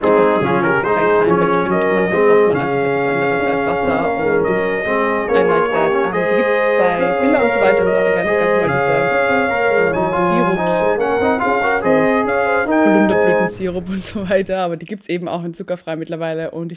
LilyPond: <<
  \new Staff \with { instrumentName = "trumpet" } { \time 4/4 \tempo 4 = 142 gis'4. ais'8 c''4 cis''4 | dis''2 f''2~ | f''2~ f''8 dis''4.~ | dis''8 cis''2 dis''4.~ |
dis''8 f''2 dis''4.~ | dis''8 f''2. gis''8~ | gis''2 fis''4 f''4 | dis''4 f''4 g''4 gis''4 | }
  \new Staff \with { instrumentName = "horn" } { \time 4/4 dis'4 f'8 g'8 gis'2 | ais'4 gis'2.~ | gis'4. ais'2 gis'8~ | gis'4. g'4 c''4.~ |
c''8 cis''2. c''8~ | c''8 cis''2.~ cis''8~ | cis''4 c''4 ais'4 gis'8 ais'8 | c''4 cis''8 c''8 ais'4 c''4 | }
  \new Staff \with { instrumentName = "trombone" } { \time 4/4 c'4 cis'4 dis'4 cis'4~ | cis'4 c'4 cis'2~ | cis'2.~ cis'8 c'8~ | c'8 cis'8 f'8 dis'8 cis'8 gis'4.~ |
gis'4. ais'2 gis'8~ | gis'2~ gis'8 ais'4 dis'8 | f'4 dis'4 cis'8 dis'8 f'8 fis'8 | gis'2 dis'2 | }
  \new Staff \with { instrumentName = "tuba" } { \time 4/4 gis4 cis4 gis4 f4 | fis4 gis4 cis2 | cis'4 c'8 ais8 gis8 fis4 gis8~ | gis8 ais2 gis4.~ |
gis8 cis'8 c'8 ais8 gis8 fis4 gis8~ | gis8 cis4 cis'8 c'8 ais8 gis8 fis8 | f4. gis8 ais8 c'8 cis'4 | c'4 cis'4 dis'4 gis4 | }
>>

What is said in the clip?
gebe auch die manchmal ins Getränk rein, weil ich finde, manchmal braucht man einfach etwas anderes als Wasser und I like that. Ähm, die gibt es bei Billa und so weiter, also ganz, ganz normal diese ähm, Sirups, so Holunderblütensirup und so weiter, aber die gibt es eben auch in zuckerfrei mittlerweile und die